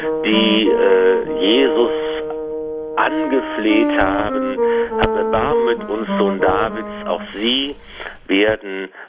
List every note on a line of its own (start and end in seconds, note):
0.00 0.30 D#3
0.30 0.60 G3
0.63 1.23 A#3
1.23 3.04 D#3
3.04 3.65 D#4
3.67 4.26 D4
4.26 4.55 C4
4.55 4.85 A#3
4.89 5.47 A3
5.47 5.76 A#3
5.76 6.06 G#3
6.06 6.36 G3
6.37 6.67 D#3
6.67 7.27 G#3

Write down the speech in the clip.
die äh, Jesus angefleht haben, hab Erbarmen mit uns, Sohn Davids, auch sie werden